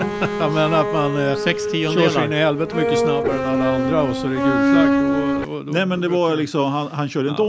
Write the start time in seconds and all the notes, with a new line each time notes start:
0.00 G#3
2.72 A#3
3.27 C4
4.34 C#4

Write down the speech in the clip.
Jag menar att man eh, Sex kör sig in i helvete mycket snabbare än alla andra och så är det gul flagg. Då, då, då, Nej, men det var liksom, han, han körde inte Ja.